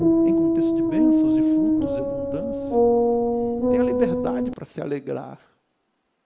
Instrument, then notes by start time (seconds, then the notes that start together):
tuba
0.00 E4
0.87 D#4
1.80 C#4
2.70 A#3
3.61 B3